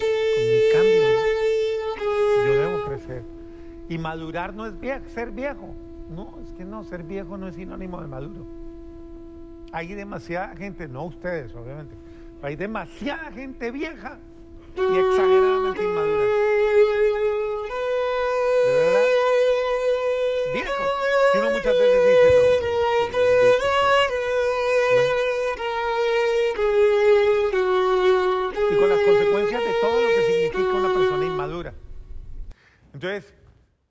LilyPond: \new Staff \with { instrumentName = "violin" } { \time 4/4 \tempo 4 = 61 a'2 gis'4 e'4~ | e'1~ | e'1~ | e'2. fis'4 |
gis'2 b'2~ | b'4 cis''4 b'4 ais'8 b'8 | cis''8 b'4. ais'4 gis'4 | fis'4 gis'4 ais'4 fis'4 | }